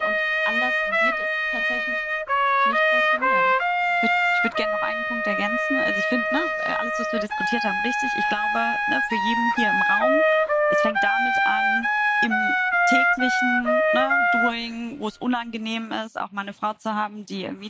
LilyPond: \new Staff \with { instrumentName = "trumpet" } { \time 4/4 \tempo 4 = 132 dis''2 e''8 dis''4.~ | dis''4 cis''4 dis''4 c''4 | f''2 dis''2~ | dis''1 |
gis''1 | ais''4 gis''4 dis''4 d''4 | g''2 gis''4 fis''4 | f''4 fis''4 dis''4 f''4 | }